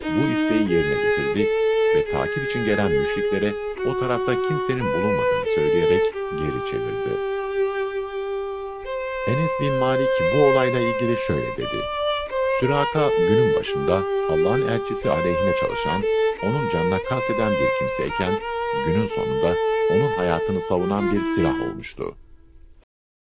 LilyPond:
\new Staff \with { instrumentName = "violin" } { \time 4/4 \tempo 4 = 88 dis'4 gis'4 a'4 gis'4~ | gis'4. fis'4. b'4 | a'4 g'2.~ | g'4 c''2.~ |
c''4 d''4 c''8 ais'8 a'4 | g'2 c''4 ais'8 a'8 | ais'4 c''4. ais'16 a'16 ais'4 | a'2~ a'8 g'16 f'16 e'4 | }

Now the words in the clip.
bu isteği yerine getirdi ve takip için gelen müşriklere o tarafta kimsenin bulunmadığını söyleyerek geri çevirdi. Enes bin Malik bu olayla ilgili şöyle dedi. Süraka günün başında Allah'ın elçisi aleyhine çalışan, onun canına kasteden bir kimseyken, günün sonunda onun hayatını savunan bir silah olmuştu.